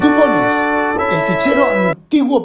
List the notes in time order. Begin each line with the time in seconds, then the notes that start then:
0.00 D4 F#4 A4 D5
0.96 C#4 E4 E5
1.47 B4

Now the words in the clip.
tú pones el fichero antiguo